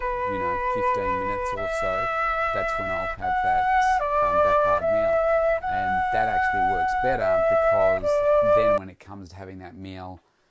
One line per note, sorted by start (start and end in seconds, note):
0.00 1.56 B4
1.56 3.16 E5
3.20 3.99 F#5
3.99 4.79 D5
4.80 5.60 E5
5.60 7.19 F#5
7.19 7.99 E5
8.02 8.78 D5